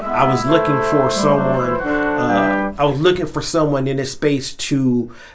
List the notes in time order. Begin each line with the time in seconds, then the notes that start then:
0.00 G#3 B3 E4 E5
0.44 A3 C5
1.15 G3
1.34 F#3 D4
1.57 E3 E4
1.78 D3 D4 F#4
2.27 G3 G4 B4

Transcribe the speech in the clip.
I was looking for someone. Uh, I was looking for someone in this space to